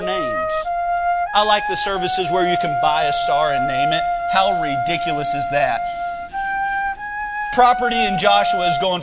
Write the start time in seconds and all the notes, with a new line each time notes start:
0.00 D#5
0.63 F5
1.26 G#5
1.92 F#5
2.22 F5
6.31 G5
6.96 G#5
7.57 F#5
8.22 F5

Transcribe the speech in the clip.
names. I like the services where you can buy a star and name it. How ridiculous is that? Property in Joshua is going